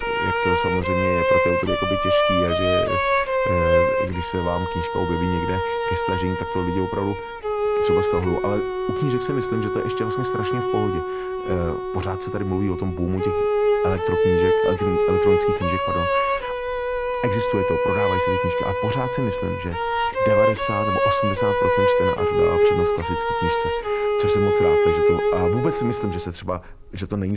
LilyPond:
\new Staff \with { instrumentName = "violin" } { \time 4/4 \tempo 4 = 73 ais'4 c''4 d''4 dis''8 cis''8 | c''4 ais'2.~ | ais'4 gis'4 fis'2~ | fis'1 |
gis'4 a'4 gis'4 cis''4 | b'1 | ais'8 c''8 cis''4 b'4 gis'4 | ais'4 gis'2. | }